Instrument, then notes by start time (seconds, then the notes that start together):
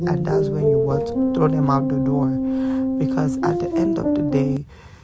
tuba
0.00 F3
0.29 G3
0.60 A3
0.89 A#3
1.14 C4
3.42 F4
3.71 E4
4.02 D4
4.30 C4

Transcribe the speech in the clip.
And that's when you want throw them out the door. Because at the end of the day,